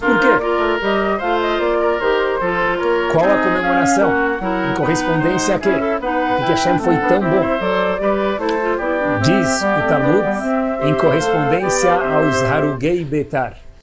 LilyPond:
<<
  \new Staff \with { instrumentName = "flute" } { \time 4/4 \tempo 4 = 150 ais'8 c''8 d''4 dis''4 f''8 dis''8 | d''4 c''2 cis''4 | dis''4 f''4 fis''2~ | fis''2 e''4 fis''4 |
g''4 fis''4 e''4 d''4~ | d''4 c''4 d''4 e''4 | d''2 e''2 | f''4 g''8 f''8 e''2 | }
  \new Staff \with { instrumentName = "oboe" } { \time 4/4 f'4 ais'2 c''4~ | c''8 ais'4. a'4 ais'4 | gis'2 fis'4 ais'4 | b'4 c''4 gis'8 e'8 b'4~ |
b'4 a'4 g'8 c''4. | b'4 a'4 g'2~ | g'2. c''4~ | c''4 d''4 c''2 | }
  \new Staff \with { instrumentName = "clarinet" } { \time 4/4 d'8 dis'8 f'4 g'4 f'4~ | f'4 g'4 f'2 | dis'4 cis'2 e'4 | dis'2 e'8 a'8 dis'4 |
e'8 d'8 c'8 d'8 e'4 a'4 | g'4 e'8 f'8 e'8 d'8 c'4 | b8 c'8 d'8 b8 c'4 g'4 | a'4 g'2. | }
  \new Staff \with { instrumentName = "bassoon" } { \time 4/4 ais4. a8 g4 a4 | ais4 dis4 f4 ais4 | c'4 cis'4 ais4 fis4 | b4 gis4 cis'4 b4 |
e'4 a8 b8 c'4 fis4 | g4 a4 b4 c'4 | g8 a8 b8 g8 c'4. b8 | a4 b4 c'2 | }
>>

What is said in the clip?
por quê? Qual a comemoração? Em correspondência a quê? O que, que Hashem foi tão bom? Diz o Talmud, em correspondência aos Harugei Betar,